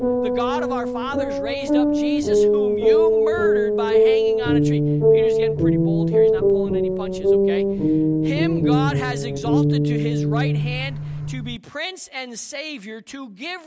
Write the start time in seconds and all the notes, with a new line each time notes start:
0.00 B3
1.13 C#4
1.67 D4
2.24 G#3
2.81 A3
3.37 G#3
3.89 A3
4.45 D3
5.00 A3
5.59 E3
6.11 A3
6.40 G3
6.68 F#3
7.22 G3
7.79 D#3
8.36 E3
8.60 D3
8.88 C#3
9.45 D3